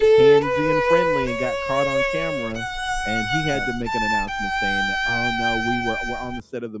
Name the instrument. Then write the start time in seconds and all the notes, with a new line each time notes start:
violin
0.00 A4
0.41 B4
1.26 C#5
2.55 F#5
3.85 A5
4.27 G5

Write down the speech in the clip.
handsy and friendly, and got caught on camera. And he had Right. to make an announcement saying "Oh no, we were we're on the set of the